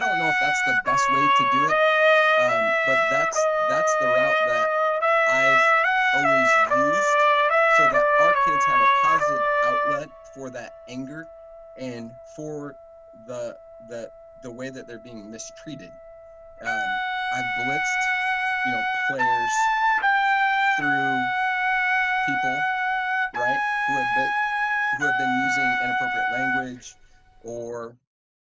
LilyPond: \new Staff \with { instrumentName = "trumpet" } { \time 4/4 \tempo 4 = 72 fis''4 cis''4 dis''4 e''4 | dis''2 e''4 fis''8 e''8 | d''4 e''8 d''8 cis''4 d''4 | e''1~ |
e''1 | fis''2. a''4 | g''4 fis''2. | gis''2 fis''2 | }